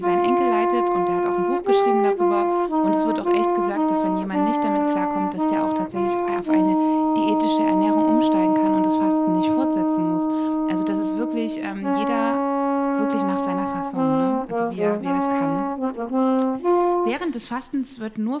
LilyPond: \new Staff \with { instrumentName = "saxophone" } { \time 4/4 \tempo 4 = 112 f'2. g'4 | f'4 dis'4 f'4 dis'4 | d'2 dis'4 f'4 | dis'1~ |
dis'1~ | dis'2 cis'2~ | cis'2 c'4 ais8 gis8 | cis'4. c'16 ais16 c'4 f'4 | }